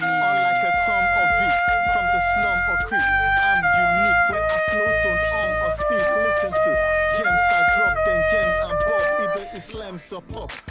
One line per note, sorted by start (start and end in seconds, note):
0.00 2.89 F5
2.90 3.62 G5
3.62 4.32 F5
4.32 5.77 D#5
5.78 6.50 D5
6.52 7.23 D#5
7.23 7.95 F5
7.95 8.67 D#5
8.69 9.42 D5